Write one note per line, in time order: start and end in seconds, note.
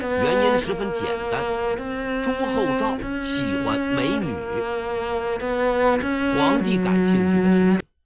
0.00 0.60 B3
0.64 1.77 A#3
1.77 2.97 C4
3.02 4.22 C#4
4.22 5.40 A#3
5.40 6.00 B3
6.02 6.59 C#4
6.59 7.79 F#3